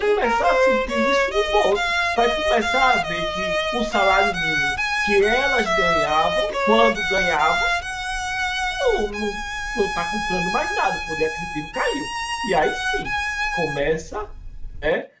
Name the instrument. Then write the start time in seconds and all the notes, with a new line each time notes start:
violin
0.00 G#4
0.22 A#4
0.43 C5
0.88 C#5
1.31 D#5
1.74 F5
2.16 D#5
2.61 F5
3.03 D#5
3.92 F5
4.33 F#5
4.77 G#5
5.22 F#5
5.65 E5
6.06 D#5
6.53 C#5
6.94 F#5
7.39 F5
7.81 F#5
9.13 G#5
11.73 A#5
12.62 F#5
13.04 G#5